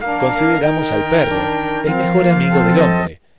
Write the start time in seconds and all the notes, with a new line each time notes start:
0.00 A#3 D4 A#4 F5
0.61 D#3 D#4 G5
1.26 D4
1.84 F3 C4 F5
2.16 A#3
2.46 C4 A4
2.76 D#5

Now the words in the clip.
consideramos al perro el mejor amigo del hombre,